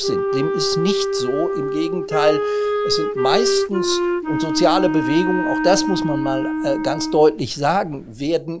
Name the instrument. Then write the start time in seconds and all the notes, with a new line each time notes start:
clarinet
0.00 G4
2.09 G#4
3.14 G4
3.70 F4
4.22 D#4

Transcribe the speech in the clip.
sind. Dem ist nicht so. Im Gegenteil, es sind meistens und soziale Bewegungen, auch das muss man mal äh, ganz deutlich sagen, werden